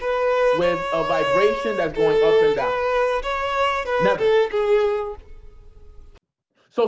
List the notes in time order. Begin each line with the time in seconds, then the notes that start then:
0.00 B4
0.61 C#5
1.95 A4
2.57 B4
3.22 C#5
3.85 B4
4.18 A4
4.51 G#4